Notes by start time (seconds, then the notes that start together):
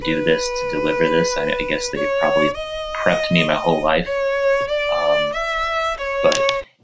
0.01 B4
1.95 C#5
2.54 D#5
4.05 C#5
4.68 D5
5.32 E5
5.98 C#5